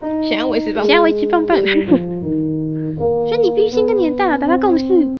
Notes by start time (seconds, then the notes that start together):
0.01 D#4
0.75 G#3
1.49 G3
1.87 F3
2.22 D#3
2.99 A#3
3.71 B3
4.45 C4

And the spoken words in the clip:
想要维持棒，想要维持棒棒的。所以你必须先跟你的大脑达到共识，